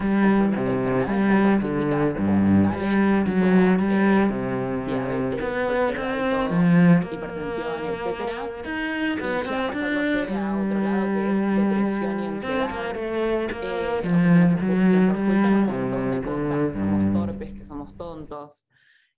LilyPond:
\new Staff \with { instrumentName = "cello" } { \time 4/4 \tempo 4 = 111 g4 c4 g4 d4 | g,4 g4 fis4 g4 | c2 b4 c'4 | f4 ais2. |
dis'4 b8 c'8 d'4 g4~ | g2. c'8 ais8 | a4 ais4 f4 fis4 | g4 c4 d4 g,4 | }